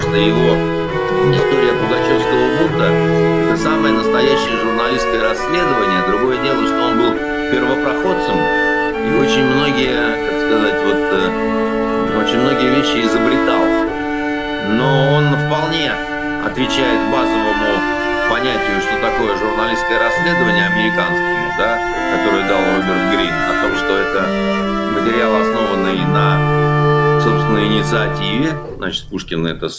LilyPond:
<<
  \new Staff \with { instrumentName = "oboe" } { \time 4/4 \tempo 4 = 67 b'1 | cis''2 d''4 e''4 | fis''4 a''4 g''4 fis''4~ | fis''8 e''2. fis''8~ |
fis''2~ fis''8 a''4.~ | a''8 g''4 a''2~ a''8~ | a''4 g''4 f''4 e''4~ | e''4 d''2. | }
  \new Staff \with { instrumentName = "violin" } { \time 4/4 gis'4 fis'8 gis'8 a'4 gis'4 | e'8 a'8 cis''4 b'4 a'4~ | a'1~ | a'1~ |
a'2.~ a'8 d''8~ | d''4 c''2. | f''4. e''4 d''4. | cis''4 a'2. | }
  \new Staff \with { instrumentName = "cello" } { \time 4/4 e'4 fis'4 e'8 dis'8 e'4 | cis'4 fis'2 e'4 | d'2 cis'4 d'4~ | d'8 cis'4 d'4 e'4 d'8~ |
d'2~ d'8 e'4 f'8~ | f'8 g'4 f'2~ f'8~ | f'8 e'8 d'8 e'8 f'8 a'8 ais'8 e'8 | a'8 g'8 f'2. | }
  \new Staff \with { instrumentName = "double bass" } { \time 4/4 e4 dis4 b,4 e4 | a4 ais4 b4 cis'4 | d'4 b4 a4 d'4~ | d'8 a4 b4 cis'4 d'8~ |
d'8 d4 d'4 cis'4 d'8~ | d'8 e'4 f'4 f4 f'8~ | f'8 c'8 b8 cis'8 d'4 g4 | a4 d2. | }
>>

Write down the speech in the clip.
что его история Пугачевского бунта– это самое настоящее журналистское расследование. Другое дело, что он был первопроходцем и очень многие, как сказать, вот э, очень многие вещи изобретал. Но он вполне отвечает базовому понятию, что такое журналистское расследование американскому, да, которое дал Роберт Грин, о том, что это материал, основанный на собственной инициативе, значит, Пушкин это,